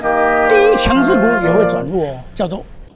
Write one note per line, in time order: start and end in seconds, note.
0.00 0.93 D#3
0.00 0.93 A#3
0.00 0.93 G4
0.00 0.47 D#5
0.47 1.40 C5
0.93 1.40 F3
0.93 1.41 A3
0.93 1.86 F4
1.40 1.88 A#2
1.40 1.88 F3
1.40 1.87 D5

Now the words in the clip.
第一强势股也会转弱，叫做